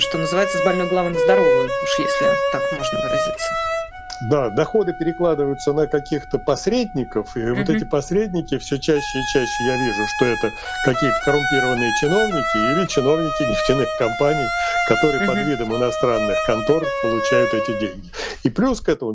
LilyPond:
\new Staff \with { instrumentName = "violin" } { \time 4/4 \tempo 4 = 107 cis''2 b'4 cis''4~ | cis''4 dis''4 e''4 fis''4~ | fis''1~ | fis''1 |
gis''2. fis''8 e''8 | fis''4 gis''8 fis''8 e''4 dis''4~ | dis''4 f''2. | dis''2 cis''2 | }